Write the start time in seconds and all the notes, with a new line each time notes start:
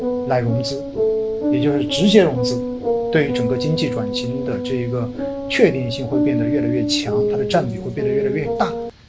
0.00 B3
0.47 C#4
0.96 A3
1.41 D4
1.88 C#4
2.34 B3
2.83 A#3
3.27 B3
5.17 C#4
6.09 D4
7.06 G#3
7.51 F#3
7.96 G#3
8.44 A#3